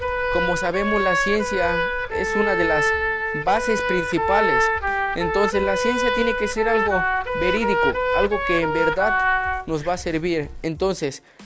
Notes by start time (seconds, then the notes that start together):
0.00 B4
0.72 C#5
1.38 B4
2.10 A4
3.46 B4
4.16 A4
4.81 G4
5.19 A4
5.52 B4
6.56 A4
6.89 F#4
7.25 B4
7.60 A#4
7.93 B4
8.30 C#5
8.61 A#4
8.97 F#4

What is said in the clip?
Como sabemos, la ciencia es una de las bases principales. Entonces la ciencia tiene que ser algo verídico, algo que en verdad nos va a servir. Entonces,